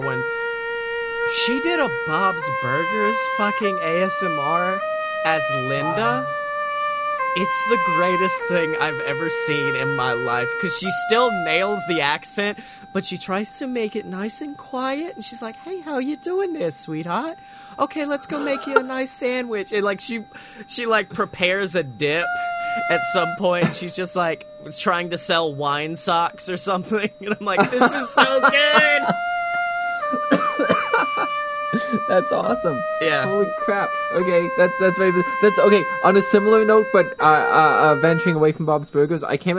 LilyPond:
\new Staff \with { instrumentName = "trumpet" } { \time 4/4 \tempo 4 = 50 ais'2 c''4 d''4 | dis''4 d''4 c''4 ais'4~ | ais'4 f''4 g''2~ | g''1~ |
g''2~ g''8 f''4 d''8~ | d''2.~ d''8 dis''8 | f''4 d''2 dis''4 | d''8 c''2~ c''8 ais'4 | }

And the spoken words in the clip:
one. She did a Bob's Burgers fucking ASMR as Linda. It's the greatest thing I've ever seen in my life because she still nails the accent, but she tries to make it nice and quiet. And she's like, "Hey, how you doing there, sweetheart? Okay, let's go make you a nice sandwich." And like she, she like prepares a dip. At some point, she's just like was trying to sell wine socks or something, and I'm like, "This is so good." That's awesome. Yeah. Holy crap. Okay, that's that's very that's okay. On a similar note, but uh, uh, uh, venturing away from Bob's Burgers, I came